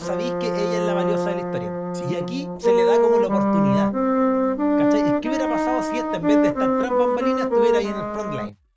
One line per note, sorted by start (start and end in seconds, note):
0.00 2.59 F3
2.62 3.27 A#3
3.27 3.92 G3
3.92 4.56 C4
4.56 5.21 D4
5.22 6.20 D#4
6.21 6.54 D4
6.54 6.87 C4
6.87 7.19 B3
7.19 7.49 C4
7.49 7.82 A#3
7.82 8.47 G#3